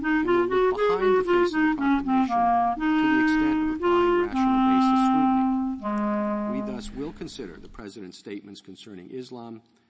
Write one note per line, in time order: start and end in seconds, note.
0.00 0.24 D#4
0.24 0.47 F4
0.47 0.73 F#4
0.74 0.97 G#4
0.97 1.22 F#4
1.24 1.49 F4
1.49 1.75 D#4
1.76 2.01 C#4
2.04 2.26 C4
2.26 2.77 A#3
2.77 3.77 D#4
3.79 4.29 F4
4.30 5.79 C4
5.79 6.80 G#3